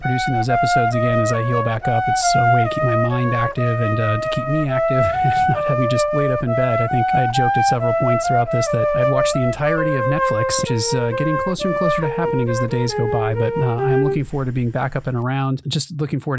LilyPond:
\new Staff \with { instrumentName = "flute" } { \time 4/4 \tempo 4 = 135 fis''4 f''4 dis''4 cis''4 | fis''4 f''4 dis''4 cis''4 | dis''2~ dis''8 e''4 fis''8~ | fis''8 d''2 e''4 fis''8~ |
fis''8 g''4 e''4 f''8 e''8 d''8~ | d''4 e''8 d''8 c''2 | ais'4 c''4 d''4 ais'4 | c''8 ais'8 gis'4 ais'4 g'4 | }